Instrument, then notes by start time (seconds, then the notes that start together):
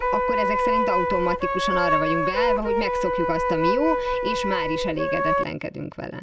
flute
0.00 B4
1.40 C#5
2.34 B4
2.64 A#4
2.83 B4
4.96 C#5